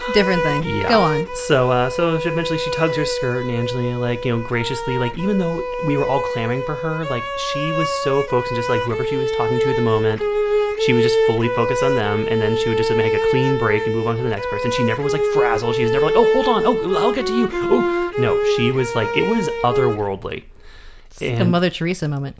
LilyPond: \new Staff \with { instrumentName = "violin" } { \time 4/4 \tempo 4 = 96 b'4 ais'4 b'2~ | b'2.~ b'16 ais'8.~ | ais'16 b'2. cis''8.~ | cis''4~ cis''16 b'4 a'4.~ a'16~ |
a'16 gis'4 a'4 b'4 a'8.~ | a'2. b'4 | gis'4 a'2 gis'8 fis'8 | f'4 gis'4 ais'4. gis'8 | }